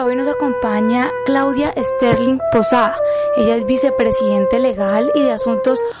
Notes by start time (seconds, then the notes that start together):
0.01 B4
1.76 C5
2.38 E5
2.97 D5
3.58 C5
4.77 D5
5.37 C5
5.66 A#4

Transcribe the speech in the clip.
hoy nos acompaña Claudia Sterling Posada. Ella es vicepresidente legal y de asuntos